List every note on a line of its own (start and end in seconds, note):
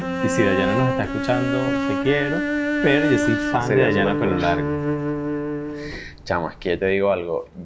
0.00 1.03 C4
1.06 2.05 C#4
2.05 3.59 D4
3.59 5.90 D3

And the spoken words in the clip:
Y si Dayana nos está escuchando, te quiero. Pero yo soy fan de Dayana pelo largo. Chamo, es que yo te digo algo.